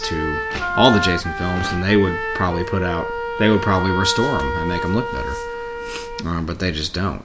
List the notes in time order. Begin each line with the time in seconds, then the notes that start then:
0.00 A4
0.59 F4
1.23 G4
1.87 A4
2.49 A#4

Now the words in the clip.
to all the Jason films, then they would probably put out, they would probably restore them and make them look better. Um, but they just don't.